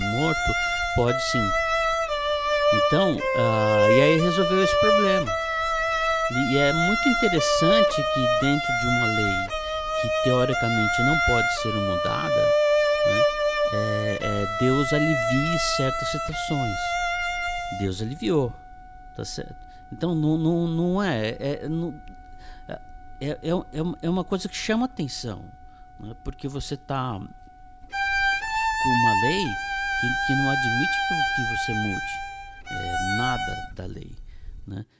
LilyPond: \new Staff \with { instrumentName = "violin" } { \time 4/4 \tempo 4 = 57 f''4 e''4 d''4 c''4 | d''4 e''4 f''4 d''8 dis''8 | f''4 dis''4 f''4 d''4~ | d''4. e''2 f''8~ |
f''4 fis''2.~ | fis''1~ | fis''2~ fis''8 g''8 a''4 | g''2. fis''4 | }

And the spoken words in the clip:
morto, pode sim. Então, uh, e aí resolveu esse problema. E é muito interessante que dentro de uma lei que teoricamente não pode ser mudada, né, é, é, Deus alivie certas situações. Deus aliviou, tá certo? Então não, não, não é, é, não, é, é, é, é uma coisa que chama atenção, né, porque você está com uma lei que, que não admite que, que você mude é, nada da lei. Né?